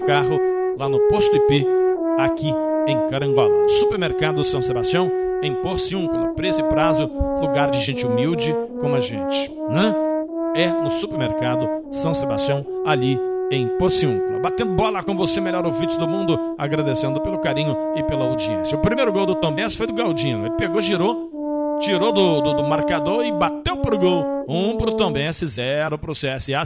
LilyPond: \new Staff \with { instrumentName = "horn" } { \time 4/4 \tempo 4 = 76 fis'4 gis'4 fis'8 e'8 dis'4 | gis'4 fis'2~ fis'8 e'8 | dis'4 cis'4 b8 ais8 b8 cis'8 | dis'4 e'4 dis'4 cis'4 |
fis'2. e'4~ | e'4 dis'2.~ | dis'4 e'2 d'4~ | d'2 cis'4 a4 | }